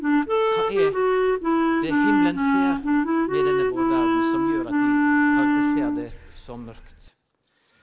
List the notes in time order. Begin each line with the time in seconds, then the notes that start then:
0.00 D4
0.26 A4
0.73 G4
0.91 F#4
1.41 E4
1.86 D4
2.32 C#4
2.83 D4
3.04 E4
3.27 F#4
3.73 E4
4.67 D4